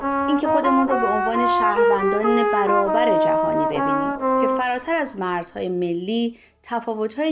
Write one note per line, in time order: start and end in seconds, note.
0.00 0.44 C#4
0.44 0.63 D#4
0.63 0.85 F4
0.90 1.33 F#4
1.33 1.75 F4
1.75 1.97 A#4
1.98 2.20 G4
2.22 2.66 G#4
2.66 2.86 F4
2.86 3.74 D#4
3.76 4.19 C#4
4.19 4.63 C4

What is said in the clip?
اینکه خودمون رو به عنوان شهروندان برابر جهانی ببینیم که فراتر از مرزهای ملی، تفاوتهای